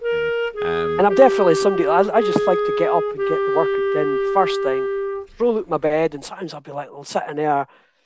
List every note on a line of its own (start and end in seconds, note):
0.00 0.53 A#4
0.53 1.06 G#4
1.06 2.09 G4
2.09 3.14 G#4
3.15 5.26 G4